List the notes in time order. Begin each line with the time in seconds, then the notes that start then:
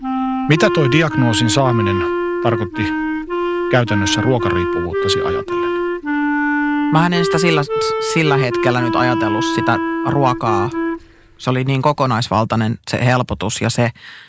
0.00 C4
0.52 F4
1.06 D#4
1.61 F4
2.70 D#4
3.26 F4
3.84 D#4
4.35 F4
4.89 G4
5.45 F4
6.03 D4
7.11 G4
7.66 A4
8.22 G4
8.47 F4
8.75 E4
10.42 F4
10.69 E4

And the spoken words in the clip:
Mitä toi diagnoosin saaminen tarkoitti käytännössä ruokariippuvuuttasi ajatellen? Mä en sitä sillä, sillä hetkellä nyt ajatellut sitä ruokaa. Se oli niin kokonaisvaltainen se helpotus ja se